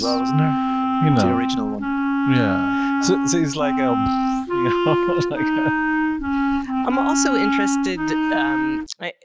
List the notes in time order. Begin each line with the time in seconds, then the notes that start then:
0.00 C4
1.78 C#4
3.58 C4
4.46 F4
5.32 D#4
6.19 C#4
6.64 C4
6.87 C#4
7.94 D#4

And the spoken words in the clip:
well, wasn't there? You know, the original one. Yeah. So, so it's like a, you know, like. A, I'm also interested um,